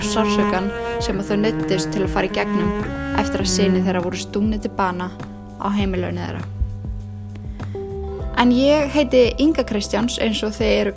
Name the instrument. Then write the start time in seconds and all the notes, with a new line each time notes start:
cello
0.01 G#3
0.55 A#3
1.14 D#3
2.28 G#3
2.86 C#4
3.42 F#3
3.98 G#3